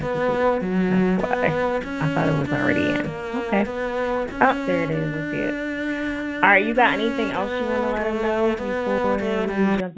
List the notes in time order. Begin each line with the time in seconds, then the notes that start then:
0.01 B3
0.61 F#3
1.20 B3
1.84 C#4
2.45 D4
3.04 A#3
3.65 B3
4.31 C#4
4.92 D4
6.75 C#4
7.35 B3
7.97 A3
8.57 B3
9.19 A3
9.48 G3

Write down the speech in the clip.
I do. That's why I thought it was already in. Okay. Oh, there it is. Let's see it. All right, you got anything else you want to let them know before we jump